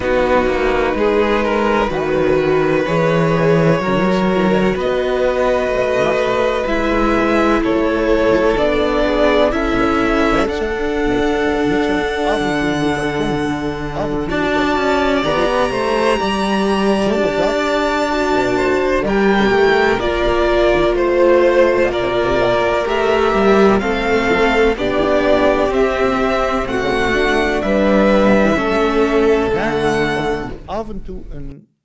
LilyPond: <<
  \new Staff \with { instrumentName = "violin" } { \time 4/4 \tempo 4 = 63 b'2. cis''4~ | cis''4 dis''2 e''4 | cis''4 d''4 e''4 fis''4~ | fis''2. a''4 |
ais''2 a''2 | g''4 d''4 c''4 d''4 | e''4 f''4 d''4 e''4 | fis''4 e''2 fis''4 | }
  \new Staff \with { instrumentName = "violin" } { \time 4/4 fis'4 gis'8 ais'8 b'2 | ais'4 b'2. | a'4. gis'8 a'2~ | a'2. d''4~ |
d''8 c''8 d''2~ d''8 c''8 | ais'2 c''4 ais'4~ | ais'4 a'4 g'2 | fis'4 b'4 a'2 | }
  \new Staff \with { instrumentName = "viola" } { \time 4/4 dis'2 fis'4 gis'4 | fis'2. e'4~ | e'4 d'4 e'4 d'4~ | d'2. fis'4 |
g'2. fis'4 | g'4 f'2. | g'4 c'4 d'4 c'4~ | c'8 d'4. cis'4 a4 | }
  \new Staff \with { instrumentName = "cello" } { \time 4/4 b8 ais8 gis4 dis4 e4 | fis4 b4 a4 gis4 | a4 b4 cis'4 d'4~ | d'4 d2 d'8 cis'8 |
b8 a8 g4 d'2 | g8 a8 ais4 a4 ais4 | a8 g8 a4 b4 c'4 | a4 g4 a4 d4 | }
>>